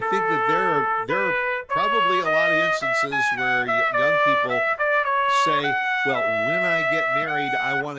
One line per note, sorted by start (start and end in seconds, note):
0.00 1.08 A4
1.08 1.64 B4
1.69 2.24 C#5
2.24 2.80 D#5
2.81 3.09 E5
3.10 3.37 G#5
3.37 3.65 F#5
3.67 3.93 E5
3.93 4.49 D5
4.49 4.77 E5
4.78 5.04 D5
5.04 5.60 C#5
5.63 6.15 F#5
6.15 7.26 E5
7.26 7.82 F#5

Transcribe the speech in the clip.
think that there are there are probably a lot of instances where y- young people say, "Well, when I get married, I want